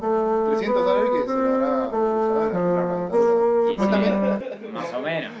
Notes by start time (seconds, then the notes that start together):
0.00 A3
0.65 B3
1.26 C4
1.91 A3
2.51 F3
3.11 A#3
3.77 G3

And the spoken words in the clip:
300 dólares que se lo habrá usado en arreglar la dentadura, ¿no? Y Supuestamente, sí, más o menos.